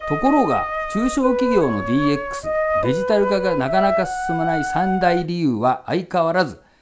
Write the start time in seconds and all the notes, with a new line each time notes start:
0.00 D#5
1.21 B4
1.61 C#5
2.42 D#5
2.83 B4
3.65 E5
4.02 F#5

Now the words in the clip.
ところが、中小企業の DX、デジタル化がなかなか進まない三大理由は相変わらず、